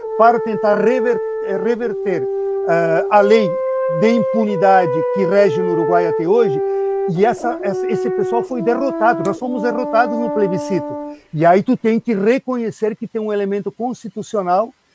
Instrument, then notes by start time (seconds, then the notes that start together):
horn
0.00 A4
1.81 G4
3.15 C5
4.47 B4
5.35 A4
6.24 G4
7.15 F#4
7.40 E4
7.59 F#4
8.50 E4
9.41 D4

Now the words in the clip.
para tentar eh, reverter uh, a lei de impunidade que rege no Uruguai até hoje e essa, esse pessoal foi derrotado, nós fomos derrotados no plebiscito. E aí tu tem que reconhecer que tem um elemento constitucional